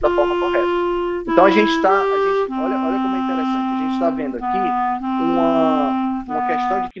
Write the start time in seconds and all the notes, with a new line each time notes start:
0.01 F4
1.25 E4
1.87 G4
2.48 C4
4.39 B3
4.99 C4
6.26 B3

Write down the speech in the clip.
da forma correta. Então a gente está, a gente, olha, olha como é interessante. A gente está vendo aqui uma, uma questão de que